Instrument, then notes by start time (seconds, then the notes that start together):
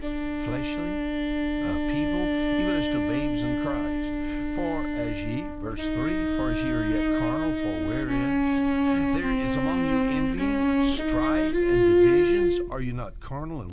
viola
0.00 D4
5.77 D#4
8.08 C#4
9.21 C4
10.38 C#4
10.98 D#4
11.53 F4